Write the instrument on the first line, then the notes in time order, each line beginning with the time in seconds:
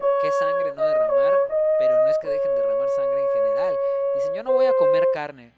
horn
0.00 C#5
0.77 D#5
1.09 C#5
1.49 D#5
2.23 C#5
4.45 C5